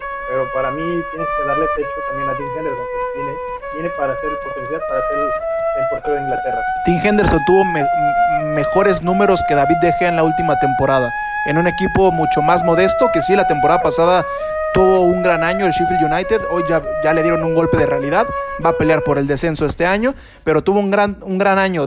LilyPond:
\new Staff \with { instrumentName = "flute" } { \time 4/4 \tempo 4 = 100 cis''2 d''4 cis''4 | b'2 cis''2 | dis''4 e''4 fis''2 | gis''4 f''4 dis''4 f''4~ |
f''4 fis''4 gis''2 | fis''4 e''4 fis''4 b'8 cis''8 | dis''4 e''4 fis''4 cis''4 | dis''4 b'4 cis''4 b'4 | }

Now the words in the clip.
pero para mí tienes que darle techo también a Dean Henderson, que tiene, tiene para ser el potencial para ser el, portero de Inglaterra. Dean Henderson tuvo mejores números que David De Gea en la última temporada, en un equipo mucho más modesto, que sí, la temporada pasada tuvo un gran año el Sheffield United, hoy ya, ya, le dieron un golpe de realidad, va a pelear por el descenso este año, pero tuvo un gran, un gran año